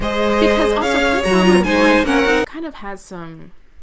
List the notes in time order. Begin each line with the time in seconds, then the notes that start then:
0.00 G#3 G#4 C5 D#5
0.81 C#4 C#5 F5
1.23 F#3 F#4 A#5
1.42 F4
1.63 G#3 D#4 C5 G#5
2.03 A#3 C#4 A#4 F#5
2.25 C4 D#4